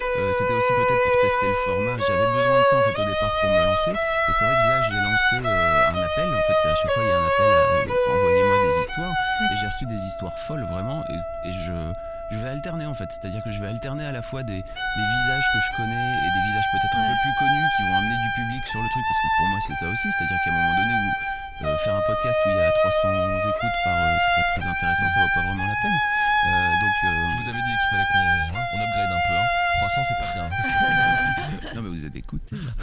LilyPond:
\new Staff \with { instrumentName = "violin" } { \time 4/4 \tempo 4 = 61 b'2 cis''4 dis''4 | e''4 fis''8 e''8 dis''4 cis''4 | b'4 fis''4 e''2~ | e''2. fis''4 |
g''2. a''4 | g''2 dis''2 | f''4 g''4 gis''2 | g''4 f''2 g''4 | }